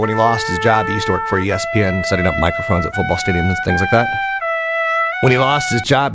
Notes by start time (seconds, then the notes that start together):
0.01 A4
1.49 E5
2.92 F#5
3.68 G5
4.40 E5
5.12 F#5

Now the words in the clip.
when he lost his job, he used to work for ESPN, setting up microphones at football stadiums and things like that. When he lost his job,